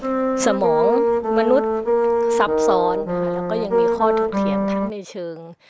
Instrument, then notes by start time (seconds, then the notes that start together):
bassoon
0.00 C4
0.60 A#3
1.22 A3
1.84 A#3
2.45 D#3
3.05 F3
3.69 A#3
3.97 A3
4.32 G3